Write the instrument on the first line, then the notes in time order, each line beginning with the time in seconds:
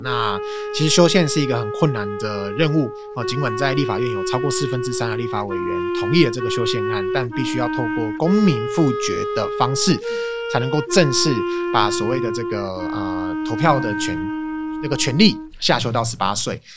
clarinet
0.00 G#4
3.19 F#4
5.47 F4
6.36 F#4
7.27 D#4
8.22 G#4
10.00 A#4
10.87 F4
12.75 D#4